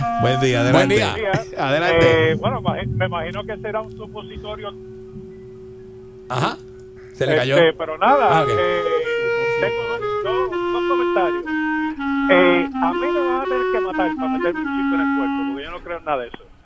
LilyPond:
\new Staff \with { instrumentName = "clarinet" } { \time 4/4 \tempo 4 = 123 ais4 cis'4 fis'2~ | fis'1~ | fis'1~ | fis'1~ |
fis'8 gis'2 ais'4.~ | ais'8 gis'8 fis'8 f'2 dis'8~ | dis'8 cis'4. c'8 f'4 fis'8~ | fis'8 dis'8 c'8 f'16 dis'16 cis'2 | }